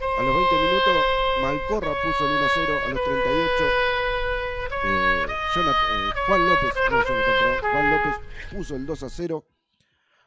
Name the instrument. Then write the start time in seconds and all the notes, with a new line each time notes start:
oboe
0.00 C5
1.82 C#5
2.94 B4
4.70 C#5
5.27 D#5
6.15 C#5
6.75 C5
6.90 A#4
7.04 C5
7.62 G#4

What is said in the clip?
A los 20 minutos, Malcorra puso el 1 a 0. A los 38, eh, Jonathan, eh, Juan López, no, Jonathan, perdón, Juan López puso el 2 a 0.